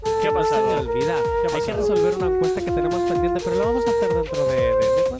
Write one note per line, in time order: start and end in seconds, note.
0.02 0.85 A4
0.85 1.71 A#4
1.72 2.14 G#4
2.14 2.56 F#4
2.56 3.41 F4
3.41 4.27 A#4
4.27 5.13 C5